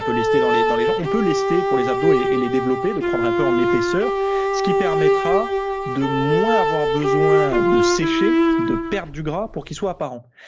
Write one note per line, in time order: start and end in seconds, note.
0.00 1.00 A4
1.04 3.00 G4
3.00 4.00 F4
4.00 6.00 G4
6.00 7.00 A4
7.02 7.51 G4
7.51 8.01 F4
8.01 9.01 E4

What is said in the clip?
peu lesté dans les dans les jambes. On peut lester pour les abdos et, et les développer, de prendre un peu en épaisseur, ce qui permettra de moins avoir besoin de sécher, de perdre du gras pour qu'ils soient apparents.